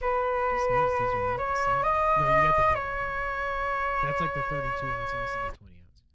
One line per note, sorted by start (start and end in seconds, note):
0.01 1.38 B4
1.38 1.83 C#5
1.83 2.74 D#5
2.74 5.51 C#5